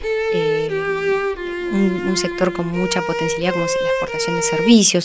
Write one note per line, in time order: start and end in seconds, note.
0.02 0.68 A4
0.68 1.36 G4
1.36 2.72 F4
2.73 3.41 A#4
3.43 4.06 C5
4.06 4.74 A#4